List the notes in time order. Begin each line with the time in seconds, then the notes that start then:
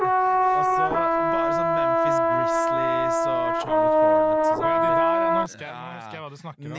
0.00 F#4
0.93 E4
3.66 D#4
4.60 E4